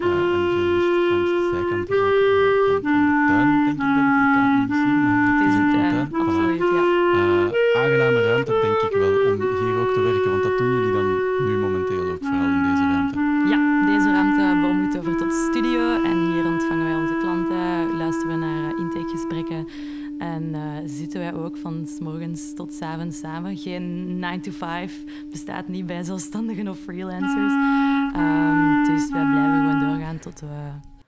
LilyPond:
\new Staff \with { instrumentName = "clarinet" } { \time 4/4 \tempo 4 = 64 f'2 g'4 d'4 | cis'4 d'4. e'8 f'4 | ais'4 a'8 g'8 fis'2~ | fis'4 cis'4 d'2 |
e'1~ | e'4 d'2.~ | d'1~ | d'4 cis'4 d'4 cis'4 | }